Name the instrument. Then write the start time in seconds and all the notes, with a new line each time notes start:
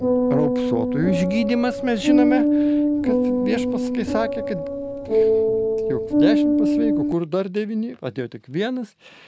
tuba
0.00 B3
1.03 C#4
2.03 D4
3.04 B3
4.06 C#4
5.08 A3
6.10 D4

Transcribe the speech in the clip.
raupsuotojų išgydymas, mes žinome, kad viešpas, kai sakė, kad juk dešimt pasveiko, kur dar devyni, atėjo tik vienas,